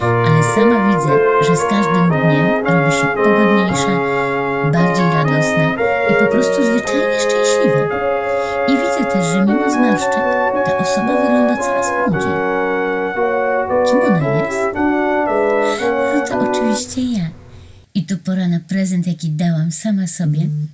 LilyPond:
<<
  \new Staff \with { instrumentName = "trumpet" } { \time 4/4 \tempo 4 = 114 d''2 c''4 cis''4 | dis''4 f''4 dis''4 f''4~ | f''4 dis''8 cis''8 dis''4 f''4 | dis''2. f''4~ |
f''2 fis''8 gis''8 a''4 | gis''2. fis''4~ | fis''2 d''4 e''4 | fis''4 e''4 fis''4 b'4 | }
  \new Staff \with { instrumentName = "horn" } { \time 4/4 ais'2 c''4 ais'4 | gis'1~ | gis'2. cis''4~ | cis''4 c''2 cis''4~ |
cis''2 a'8 b'8 cis''4~ | cis''4 d''4 cis''8 b'8 ais'4~ | ais'4 cis''4 b'4 a'8 g'8 | fis'4 b'4 cis''4 fis'4 | }
  \new Staff \with { instrumentName = "trombone" } { \time 4/4 f'1 | dis'4 cis'4 c'4 cis'4~ | cis'4 f'4 dis'4 ais'4~ | ais'4 gis'2.~ |
gis'2 fis'2~ | fis'2 f'4 cis'4~ | cis'4 fis'2 e'4 | d'2 cis'4 d'4 | }
  \new Staff \with { instrumentName = "tuba" } { \time 4/4 ais,4 ais4 a4 ais4 | c'4 cis'4 gis4 cis4~ | cis4 cis'4 c'4 ais8 gis8 | fis4 gis2 cis'4~ |
cis'2 d'4 cis'8 b8 | cis'4 b4 cis'4 fis4~ | fis4 ais4 b4 cis'4 | d'4 gis4 ais4 b4 | }
>>